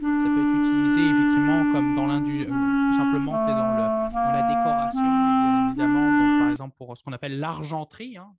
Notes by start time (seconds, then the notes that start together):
0.00 D4
2.46 C#4
3.28 A3
4.10 A#3
4.92 C4
5.75 D4